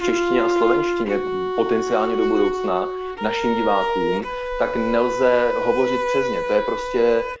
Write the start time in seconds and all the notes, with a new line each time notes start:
0.00 F4
1.08 F#4
3.17 A#4
4.23 B4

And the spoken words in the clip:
češtině a slovenštině, potenciálně do budoucna, našim divákům, tak nelze hovořit přes ně. To je prostě